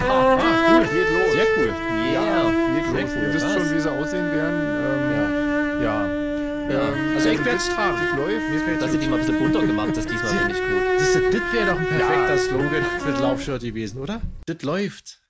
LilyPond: \new Staff \with { instrumentName = "cello" } { \time 4/4 \tempo 4 = 143 c'4 e'4 a'2 | e'2. d'4~ | d'1~ | d'1~ |
d'8 dis'4 f'2 dis'8~ | dis'1 | f'4 fis'2 f'4 | fis'2 f'4 cis'4 | }